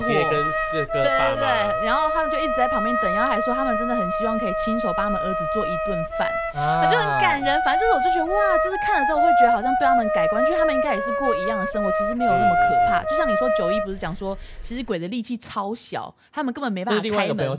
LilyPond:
\new Staff \with { instrumentName = "flute" } { \time 4/4 \tempo 4 = 138 dis''2 e''4 dis''4~ | dis''1~ | dis''1~ | dis''2 e''4 fis''4 |
gis''4 fis''2 dis''4 | gis''4 f''4 fis''8 f''8 dis''4~ | dis''4 cis''2 dis''4 | f''2 dis''2 | }